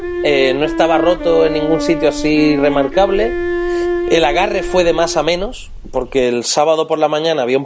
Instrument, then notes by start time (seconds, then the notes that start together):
viola
0.00 F4
0.62 E4
1.18 D4
2.33 C#4
2.92 F4